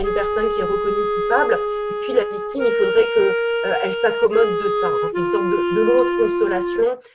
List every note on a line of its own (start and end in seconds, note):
0.02 2.57 G#4
2.57 4.28 A#4
4.29 5.12 G#4
5.12 6.84 F4